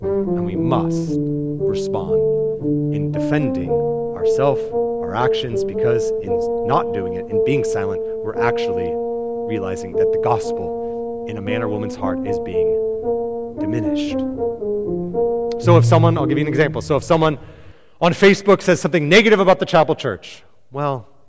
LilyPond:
\new Staff \with { instrumentName = "tuba" } { \time 4/4 \tempo 4 = 115 g8 f8 e4 d4 g4 | a4 d4 d'8 c'8 ais4 | a4 ais4 a8 g8 a4 | ais2 a2 |
ais2. a4 | ais2 b4 c'8 ais8 | a4 ais4 dis'8 d'8 c'8 ais8 | gis8 f8 ais4 ais,4 dis4 | }